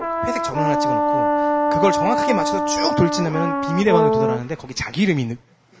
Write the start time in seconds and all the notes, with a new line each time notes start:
0.00 E4
0.53 D4
3.32 C#4
3.85 A3